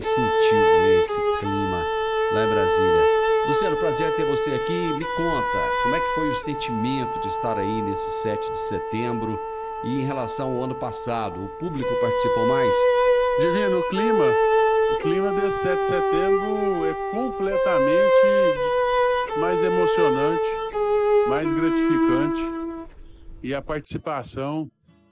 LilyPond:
\new Staff \with { instrumentName = "violin" } { \time 4/4 \tempo 4 = 84 a'4. gis'8 a'2~ | a'2. b'4~ | b'4 a'2.~ | a'1~ |
a'8 b'2. a'8~ | a'4 g'2.~ | g'8 c''4. b'4 a'4~ | a'4 gis'4 e'2 | }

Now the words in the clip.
sentiu né, esse clima lá em Brasília. Luciano, prazer ter você aqui. Me conta, como é que foi o sentimento de estar aí nesse 7 de setembro e em relação ao ano passado, o público participou mais? Divino, o clima, o clima desse 7 de setembro é completamente mais emocionante, mais gratificante e a participação